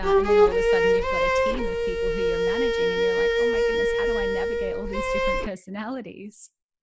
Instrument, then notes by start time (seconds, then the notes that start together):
viola
0.03 G4
0.24 G#4
0.51 A#4
1.03 C5
1.58 A#4
4.93 C5